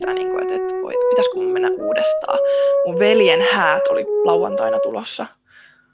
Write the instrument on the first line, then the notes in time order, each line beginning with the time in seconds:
horn
0.00 F#4
0.90 B4
1.33 F#4
1.78 D#5
2.25 C#5
2.90 B4
3.59 C#5
4.04 G#4
4.46 C#5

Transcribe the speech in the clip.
tämä, niin kuin, että, että voi, pitäisikö mun mennä uudestaan. Mun veljen häät oli lauantaina tulossa.